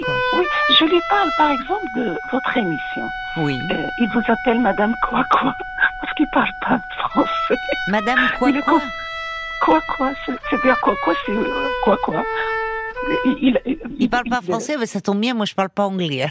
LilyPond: \new Staff \with { instrumentName = "oboe" } { \time 4/4 \tempo 4 = 144 b'4 d''4 e''2 | fis''1~ | fis''1~ | fis''1~ |
fis''4 e''4 fis''4 dis''4 | e''1~ | e''4 d''4 cis''4 b'4~ | b'4 a'2 b'4 | }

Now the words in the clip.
quoi. Oui, je lui parle par exemple de votre émission. Oui. Euh, il vous appelle Madame quoi quoi parce qu'il parle pas français. Madame quoi quoi Quoi quoi, c'est- c'est-à-dire quoi quoi, c'est quoi quoi. Il, il, parle pas français, mais ça tombe bien, moi je parle pas anglais.